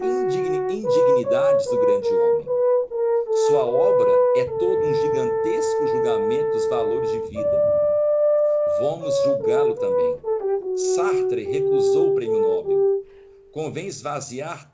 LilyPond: \new Staff \with { instrumentName = "horn" } { \time 4/4 \tempo 4 = 147 fis'2 b'4 cis''4 | b'4 ais'4 b'4 ais'4 | a'4 b'2 a'4~ | a'1~ |
a'2 d''2~ | d''2 cis''4 a'4 | b'4 a'8 g'8 fis'2 | g'2 a'4 g'4 | }